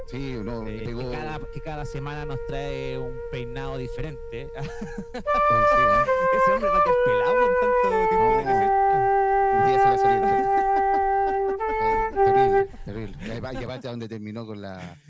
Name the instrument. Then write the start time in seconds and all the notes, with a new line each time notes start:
flute
0.00 A#4
5.26 D5
6.06 C5
6.61 D5
6.85 B4
7.90 A4
8.44 G4
11.59 A4
12.14 G4